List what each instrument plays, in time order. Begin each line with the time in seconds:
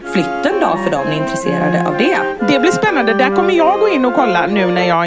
0.00 cello C#4, horn F4, saxophone G#4, clarinet F5
0.47 cello C4, saxophone C#5, clarinet G5
0.71 cello G3, clarinet A#5
0.94 cello C4, horn E4, saxophone C5, clarinet G#5
1.18 clarinet G5
1.42 cello F3, horn F4, clarinet G#5
1.89 cello F4, clarinet G5
2.11 cello D#4, horn G4
2.35 cello D4, horn G#4, saxophone B4, clarinet F5
2.60 cello C4, saxophone C5
2.83 cello B3, horn G4, saxophone D5, clarinet G5
3.07 cello G3
3.30 clarinet F5
3.55 cello C4, saxophone C5, clarinet D#5
3.78 cello A#3
4.01 cello A3, horn F4, clarinet F5
4.49 cello A#3, saxophone A#4, clarinet D5
4.72 saxophone A4